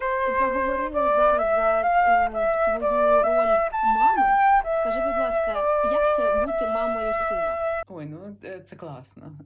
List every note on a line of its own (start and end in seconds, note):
0.00 0.91 C5
0.93 1.38 D5
1.38 1.83 E5
1.83 2.29 F5
2.33 2.79 E5
2.80 3.23 D5
3.23 3.69 E5
3.72 4.16 A5
4.16 4.62 G5
4.63 5.53 E5
5.53 6.46 D5
6.46 7.83 E5